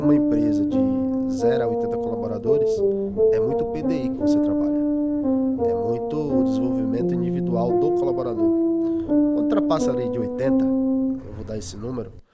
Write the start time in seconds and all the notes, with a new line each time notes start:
0.00 D4
0.71 C4
1.39 A#3
2.45 A3
2.77 G3
3.16 A3
3.48 A#3
3.82 C4
4.20 D4
5.23 C4
5.58 A#3
6.29 C4
6.98 F3
7.68 F4
8.35 E4
9.07 D4
9.78 B3
10.44 C4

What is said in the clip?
uma empresa de 0 a 80 colaboradores é muito PDI que você trabalha. É muito o desenvolvimento individual do colaborador. Quando ultrapassa ali de 80, eu vou dar esse número,